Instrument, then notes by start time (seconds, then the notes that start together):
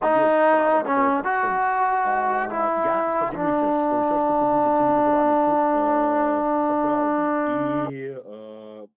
trombone
0.02 D#4
0.85 C#4
1.23 F#4
2.49 E4
3.33 D4